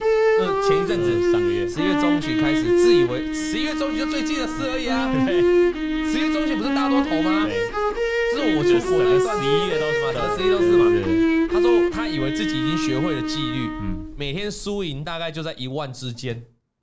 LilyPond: \new Staff \with { instrumentName = "viola" } { \time 4/4 \tempo 4 = 136 a'4 g'4 f'2 | d'4 dis'4 f'4 dis'4~ | dis'2. c'4 | f'4 dis'2 cis'4 |
dis'4 ais'8 gis'8 ais'4 dis'8 f'8 | fis'4 gis'4 ais'4 gis'8 fis'8 | f'4 e'4 f'4 dis'4~ | dis'1 | }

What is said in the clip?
就是前一阵子上个月十一月中旬开始，自以为十一月中旬就最近的事而已啊。对，十一月中旬不是大多头吗？对。就是我出国那段十一月都是嘛，整个十一都是嘛。他说他以为自己已经学会了纪律，嗯，每天输赢大概就在一万之间。